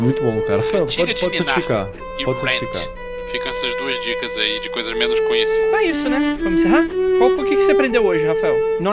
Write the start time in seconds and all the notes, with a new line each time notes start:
0.01 A4
0.95 B4
1.99 C5
2.95 B4
4.91 A4
5.89 D4
6.39 E4
6.90 F#4
7.37 G4
7.89 A4